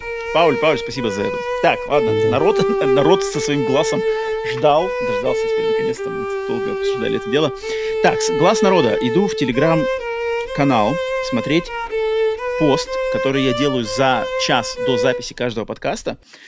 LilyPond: \new Staff \with { instrumentName = "violin" } { \time 4/4 \tempo 4 = 126 ais'2 b'2 | a'4 g'2 a'4~ | a'2 b'4 a'4~ | a'8 g'2.~ g'8 |
a'1 | c''4 ais'4 c''2~ | c''8 ais'8 a'4 b'4 c''4 | d''4 c''2 b'4 | }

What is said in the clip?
Пауль, Пауль, спасибо за это. Так, ладно, да. народ, народ со своим глазом ждал, дождался теперь, наконец-то, мы долго обсуждали это дело. Так, глаз народа. Иду в телеграм-канал смотреть пост, который я делаю за час до записи каждого подкаста,